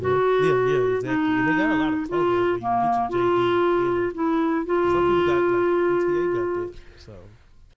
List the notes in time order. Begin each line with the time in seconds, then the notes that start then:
0.00 F#4
1.03 D#4
2.08 F4
2.59 A#3
3.09 F4
4.14 E4
4.66 F4